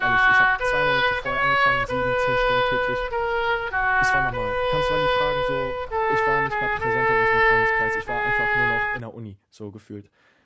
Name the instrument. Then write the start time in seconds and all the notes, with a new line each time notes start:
oboe
0.00 F#4
0.59 B4
1.25 C#5
1.88 B4
3.11 A#4
3.71 F#4
4.32 B4
5.91 A4
6.50 G#4
6.80 A4
8.07 G#4